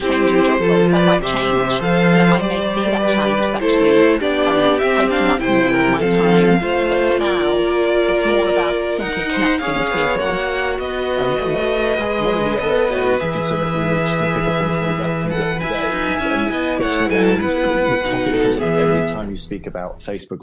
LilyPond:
<<
  \new Staff \with { instrumentName = "violin" } { \time 4/4 \tempo 4 = 100 c''4. d''8 e''4 f''4 | d''2 c''4 d''4 | e''8 f''8 g''4 f''2 | d''2. fis''4 |
f''4 fis''4 dis''2~ | dis''2 e''2~ | e''4. fis''8 gis''2 | fis''8 gis''16 a''16 fis''2 e''4 | }
  \new Staff \with { instrumentName = "violin" } { \time 4/4 g'4 a'8 b'8 c''2~ | c''4 b'4 a'4 g'4~ | g'4 c''8 ais'8 a'4 c''4 | ais'2.~ ais'8 c''8 |
cis''2 b'2~ | b'1~ | b'2 e''4. dis''8 | cis''8 a'8 b'4. a'8 gis'4 | }
  \new Staff \with { instrumentName = "viola" } { \time 4/4 e'4 f'4 g'4 a'4 | g'2 e'4 d'4 | c'8 d'8 e'4 c'4 f'4~ | f'2. dis'4 |
gis'4 fis'2. | gis'4 a'8 fis'8 gis'2~ | gis'4. a'8 b'4 e'4~ | e'2 dis'4 b4 | }
  \new Staff \with { instrumentName = "cello" } { \time 4/4 c'4 f4 c4 f4 | g2 a4 b4 | c'4 c4 f4 a4 | ais2. dis'4 |
cis'8 b8 ais4 b4 a4 | gis4 b4 e2~ | e2 e'8 dis'8 cis'8 b8 | a8 fis8 b4 b,4 e4 | }
>>